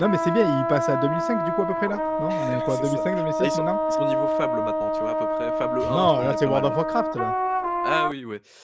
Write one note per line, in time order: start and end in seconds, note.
0.00 1.90 E4
1.94 7.16 D#4
7.16 7.63 F#4
7.63 8.11 F4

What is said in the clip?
Non, mais c'est bien, il passe à 2005 du coup à peu près là, non On est à quoi 2005, 2006 ils sont, maintenant? Ils sont niveau Fable maintenant, tu vois, à peu près, Fable 1. Non, là c'est World of Warcraft là. Ah oui, ouais.